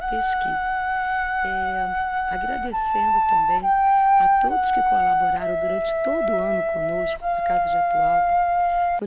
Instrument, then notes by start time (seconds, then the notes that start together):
flute
0.00 F#5
2.71 A5
3.61 G5
4.49 F#5
5.39 E5
7.20 F5